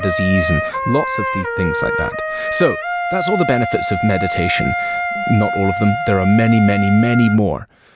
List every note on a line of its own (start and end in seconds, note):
0.00 0.71 D#5
0.72 1.43 C5
1.43 2.11 A#4
2.11 2.81 D#5
2.81 7.40 F5